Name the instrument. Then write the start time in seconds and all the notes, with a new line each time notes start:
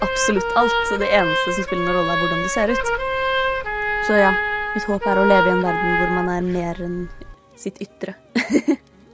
oboe
0.00 C5
0.35 A#4
0.99 C5
1.66 C#5
2.67 C5
2.83 A#4
2.98 C5
3.64 G#4
5.01 A#4
5.65 G#4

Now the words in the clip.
Absolutt alt. Det eneste som spiller noen rolle, er hvordan du ser ut. Så ja, mitt håp er å leve i en verden hvor man er mer enn sitt ytre.